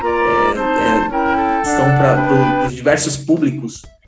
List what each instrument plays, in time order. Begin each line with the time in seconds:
0.00 bassoon A#3, clarinet F4, oboe D5, flute A#5
0.53 bassoon C4, clarinet D#4, oboe C5, flute A5
1.08 bassoon C#4, clarinet E4, oboe A#4, flute G5
1.36 oboe A4
1.64 bassoon D4, clarinet D4, flute F#5
2.14 bassoon B3, oboe B4, flute G5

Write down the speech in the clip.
é, é são para os diversos públicos